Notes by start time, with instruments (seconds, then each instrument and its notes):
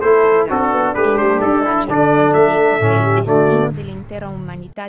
0.00 tuba A3, trombone E4, horn A4, trumpet C5
0.47 tuba C4, horn D4, trombone F#4, trumpet A4
0.71 tuba B3
0.94 tuba A3, trombone G4, trumpet B4
1.17 tuba G3, trumpet C5
1.40 tuba D4, trumpet A4
1.64 trombone E4
1.88 tuba D3, trombone D4, horn A4, trumpet D5
2.33 tuba A3, trumpet E5
2.80 tuba A2, trombone C#4
3.02 horn G4
3.24 tuba D3, trombone A3, horn F#4, trumpet D5